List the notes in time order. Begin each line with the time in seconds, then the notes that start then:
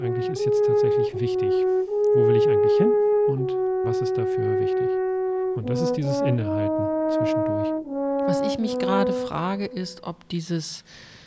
0.00 F#4
0.34 G#4
1.12 F#4
1.87 G#4
3.35 F#4
5.63 B3
5.99 C#4
6.36 D#4
7.84 C#4
8.58 B3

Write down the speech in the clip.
eigentlich ist jetzt tatsächlich wichtig? Wo will ich eigentlich hin und was ist dafür wichtig? Und das ist dieses Innehalten zwischendurch. Was ich mich gerade frage, ist, ob dieses